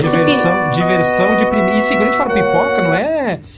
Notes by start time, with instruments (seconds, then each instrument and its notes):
0.00 tuba B3, trombone F#4, horn B4, trumpet D5
0.79 trumpet D#5
1.51 trumpet E5
2.26 tuba A#3, horn C#5, trumpet F#5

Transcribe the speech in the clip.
Diversão, Esse... diversão de primeira. E quando a gente fala pipoca, não é,